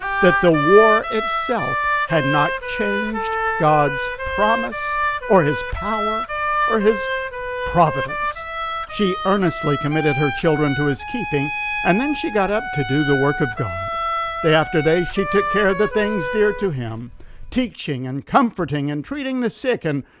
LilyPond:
\new Staff \with { instrumentName = "oboe" } { \time 4/4 \tempo 4 = 115 g'4 d''4 e''4 d''4 | c''4 b'4 a'4 b'4 | c''4 d''4 b'4 e''4 | d''4 c''4 b'4 c''8 d''8 |
e''4 dis''4 e''4 g''4 | fis''4 gis''2. | fis''2 e''2 | fis''4 d''4 cis''8 b'4. | }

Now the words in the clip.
that the war itself had not changed God's promise or his power or his providence. She earnestly committed her children to his keeping, and then she got up to do the work of God. Day after day, she took care of the things dear to him, teaching and comforting and treating the sick and